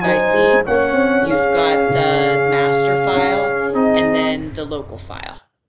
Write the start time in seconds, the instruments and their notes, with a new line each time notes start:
0.00 tuba F#3, trombone D#4, horn C5, trumpet G#5
0.32 tuba G#3
0.64 tuba A#3, trombone C#4, horn C#5, trumpet F#5
0.92 tuba C4
1.26 tuba C#4, horn G#4, trumpet F5
1.89 tuba C#3
3.13 tuba C#4
3.73 tuba C4, trombone D#4, trumpet D#5